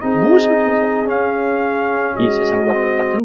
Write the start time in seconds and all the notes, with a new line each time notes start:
0.00 C4 D#4 G#4 D#5
1.05 C#4 F5
2.13 G#3 F#4 D#5
2.73 C4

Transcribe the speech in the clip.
무엇을 통해서 나타나느냐. 이 세상과 똑같은